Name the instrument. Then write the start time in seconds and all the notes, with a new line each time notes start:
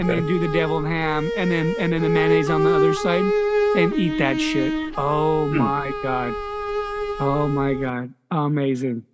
viola
0.01 G#4
1.01 A#4
1.98 G#4
2.46 G4
2.96 G#4
3.91 D#4
4.94 G#4